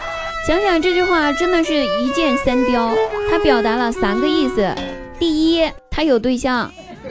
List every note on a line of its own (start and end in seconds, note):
0.00 0.80 E5
0.80 1.21 F#5
1.21 1.63 E5
1.64 2.06 D5
2.06 2.45 C#5
2.45 2.87 B4
2.89 3.09 A4
3.10 3.93 G#4
3.94 4.77 F#4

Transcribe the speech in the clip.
想想这句话真的是一箭三雕。他表达了三个意思：第一，他有对象，